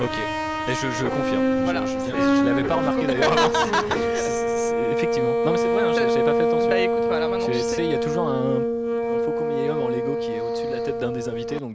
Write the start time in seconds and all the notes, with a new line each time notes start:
0.00 D#4
1.06 C4
2.11 C#4
2.67 C4
3.15 A#3
3.66 G#3
3.94 A#3